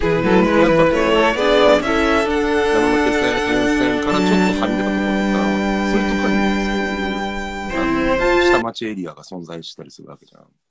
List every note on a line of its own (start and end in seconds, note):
0.00 0.23 E3
0.00 1.37 E4
0.00 0.23 G#4
0.00 0.93 B4
0.23 0.43 F#3
0.23 0.43 A4
0.43 0.66 G#3
0.43 1.12 B4
0.67 0.90 E3
0.90 1.34 A3
0.90 1.36 C#5
1.12 1.35 A4
1.34 1.79 B3
1.34 1.81 G#4
1.34 1.81 D5
1.40 1.85 D4
1.80 2.25 C#4
1.80 2.25 E4
1.80 4.55 A4
1.80 2.28 E5
2.25 4.06 D4
2.25 7.71 D4
2.25 4.08 F#5
4.08 4.52 F#3
4.08 4.53 A5
4.52 7.70 G3
4.52 7.69 B4
4.52 8.19 G5
7.69 8.18 C4
7.69 8.17 E4
7.69 8.60 C5
8.18 8.62 F4
8.18 8.62 A5